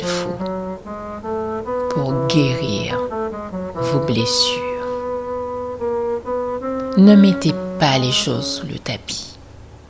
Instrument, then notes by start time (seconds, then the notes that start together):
bassoon
0.00 F3
0.37 F#3
0.84 G#3
1.22 A3
1.64 B3
2.06 E3
2.87 B3
3.09 A3
3.31 G#3
3.51 F#3
3.74 E3
4.15 B3
5.78 A#3
6.24 B3
6.60 C4
7.04 C#4
7.46 F#3
7.86 G#3
8.26 C#3